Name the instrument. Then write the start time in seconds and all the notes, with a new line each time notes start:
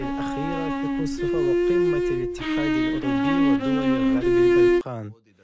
viola
0.00 C#4
1.18 F4
2.40 D#4
3.02 C#4
3.59 C4
4.22 F4